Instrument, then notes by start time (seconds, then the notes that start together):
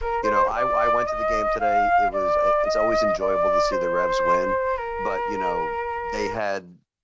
flute
0.01 A#4
0.22 C5
0.55 D5
1.05 D#5
1.59 F5
2.12 D5
2.64 D#5
3.20 D5
3.71 C5
4.77 A#4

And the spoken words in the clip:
You know, I I went to the game today. It was uh, it's always enjoyable to see the Revs win, but you know they had